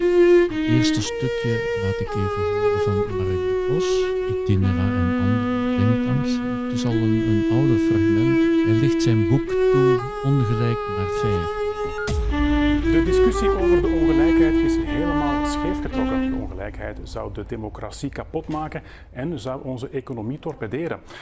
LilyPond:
\new Staff \with { instrumentName = "viola" } { \time 4/4 \tempo 4 = 117 f'4 dis'4 ais'2 | gis'2 fis'2~ | fis'4 b2.~ | b4. e'2~ e'8~ |
e'2~ e'8 fis'4 gis'8~ | gis'1 | d'4 e'8 fis'8 g'8 f'8 e'4~ | e'4 d'2 c'4 | }